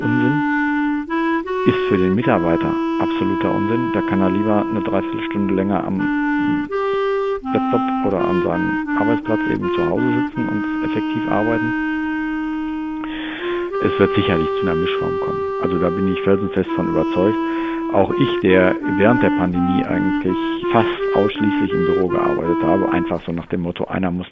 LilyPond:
\new Staff \with { instrumentName = "clarinet" } { \time 4/4 \tempo 4 = 83 d'4. e'8 fis'4 e'4~ | e'1~ | e'16 d'4 g'4 c'4 f'8 dis'16~ | dis'16 d'8 dis'8 f'8 d'8 dis'4.~ dis'16~ |
dis'2~ dis'8 f'8 g'4~ | g'2. e'4~ | e'4 f'8 e'8 d'4 c'8 d'8 | e'8 f'8 g'8 d'8 g'8 f'8 e'4 | }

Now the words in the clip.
Unsinn. Ist für den Mitarbeiter absoluter Unsinn. Da kann er lieber eine Dreiviertelstunde länger am Laptop oder an seinem Arbeitsplatz eben zu Hause sitzen und effektiv arbeiten es wird sicherlich zu einer Mischform kommen. Also da bin ich felsenfest von überzeugt. Auch ich, der während der Pandemie eigentlich fast ausschließlich im Büro gearbeitet habe, einfach so nach dem Motto, einer muss